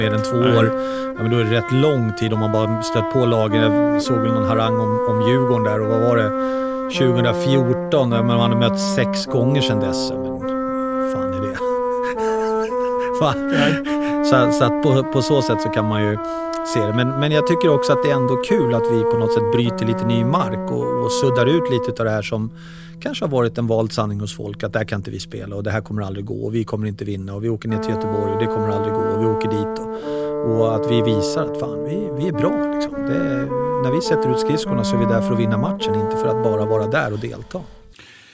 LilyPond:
\new Staff \with { instrumentName = "bassoon" } { \time 4/4 \tempo 4 = 52 c'4 f'4 e'4 d'8 c'8 | b4 c'4 f4 g4 | c4 c'4 b8 a8 b8 cis'8 | d'4 dis'4 e'4 b4 |
ais4 fis4 b4 e4~ | e1 | a2 d2 | d'8 cis'8 b8 a8 g4 a4 | }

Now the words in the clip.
mer än två Nej. år, ja, men då är det rätt lång tid om man bara stött på lagen. Jag såg väl någon harang om, om Djurgården där och vad var det? 2014, ja, men man hade mött sex gånger sedan dess. Ja, men vad fan är det? Så så att på, på så sätt så kan man ju se det. Men, men jag tycker också att det är ändå kul att vi på något sätt bryter lite ny mark och, och suddar ut lite av det här som kanske har varit en vald sanning hos folk. Att där kan inte vi spela och det här kommer aldrig gå och vi kommer inte vinna och vi åker ner till Göteborg och det kommer aldrig gå och vi åker dit. Och, och att vi visar att fan, vi, vi är bra. Liksom. Det är, när vi sätter ut skridskorna så är vi där för att vinna matchen, inte för att bara vara där och delta.